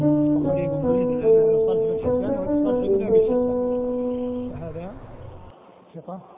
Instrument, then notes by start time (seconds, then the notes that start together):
tuba
0.00 D4
0.43 C#4
0.82 B3
1.22 A3
2.04 B3
2.26 C#4
2.46 D4
2.65 B3
2.85 G3
3.08 A3
3.27 B3